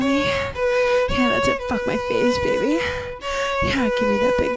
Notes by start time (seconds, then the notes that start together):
0.00 C#5
0.54 B4
1.08 C#5
1.59 B4
3.21 C#5
3.76 B4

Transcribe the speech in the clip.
me? Yeah, that's it. Fuck my face, baby. Yeah, give me that big